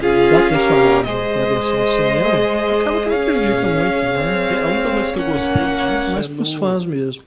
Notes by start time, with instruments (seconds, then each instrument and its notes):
0.00 cello C#4, viola F4, violin G#4 F5
0.52 viola G4, violin A#4
1.03 cello G#3, viola G#4, violin C5 D#5
3.09 cello C#4, violin C#5 F5
4.14 cello C4
5.14 cello A#3, viola C#4, violin F#5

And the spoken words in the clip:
da personagem para a versão de cinema acaba que não prejudica muito, né? Tem- a única coisa que eu gostei disso Mas é pros no, fãs mesmo.